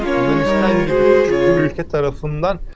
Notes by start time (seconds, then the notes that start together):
0.00 A#3 C#4 F4 C#5
0.26 G#3
0.44 G3 D#4 A#4
0.68 F4
0.87 G#3 F#4 G#4 C5
1.27 C#3 F4 C#5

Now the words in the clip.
Yunanistan gibi küçük bir ülke tarafından